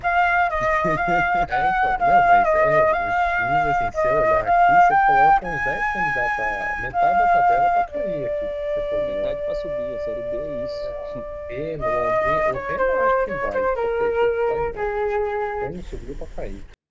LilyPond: \new Staff \with { instrumentName = "flute" } { \time 4/4 \tempo 4 = 122 f''4 dis''4 f''4 fis''4 | f''4 dis''4 f''2 | dis''4 f''4 g''4 gis''4~ | gis''2 f''2 |
d''1~ | d''1 | dis''4. cis''8 c''4 cis''8 c''8 | ais'2 gis'2 | }